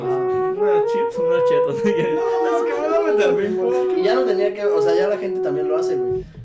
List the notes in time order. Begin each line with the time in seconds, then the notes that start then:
0.02 F#4
0.56 G#4
0.83 A#4
1.13 B4
1.70 A#4
2.85 G#4
3.40 F#4
4.53 G#4
5.10 F#4